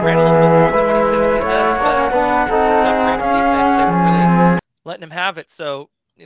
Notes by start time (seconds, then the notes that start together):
0.00 E3 B3 G#4 E5
0.71 G#3 E4 B4
1.40 A3 C#5 F#5
1.75 A#3 D4
1.93 C#4
2.11 B3 D4 B4
2.49 C4 D#4 A4
2.84 G#4
3.17 C#4 F5
3.55 F#5
3.87 F3 G#5
4.24 C4